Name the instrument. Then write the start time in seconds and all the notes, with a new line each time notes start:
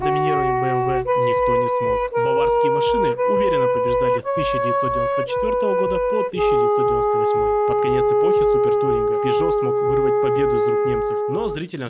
saxophone
0.00 F#4
1.04 B4
2.11 A#4
3.15 B4
4.22 C#5
5.26 B4
6.31 G#4